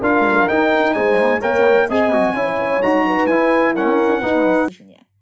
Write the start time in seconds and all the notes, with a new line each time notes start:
0.00 D4 F4 A#4 F5
0.48 D#4 G5
0.93 G#3 C5 G#5
1.39 A#3 A#4 C#5 G5
1.88 C4 G#4 D#5 G#5
2.12 F#4
2.33 C#4 E4 C#5
2.82 D#4 F#4 A#5
3.06 B4
3.26 E4 G#5
3.74 C#4 A#4 F#5
4.21 D#4 B4